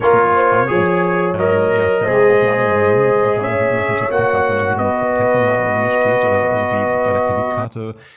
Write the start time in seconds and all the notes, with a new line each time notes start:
0.00 A#3 F4 A#4 C#5
0.35 C5
0.67 F3 G#4 C#5
1.37 F#3 A#4 D#5
2.03 G#3 G#4 C5
3.40 C#4 C#5 E5
4.10 A#3 F#4 F#5
4.77 B3 B4 D#5